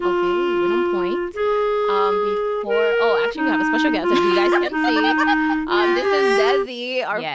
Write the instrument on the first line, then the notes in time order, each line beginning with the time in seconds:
clarinet
0.00 F4
1.33 G#4
2.66 A#4
3.35 D#4
4.00 F4
4.69 D#4
5.67 F4
6.00 G4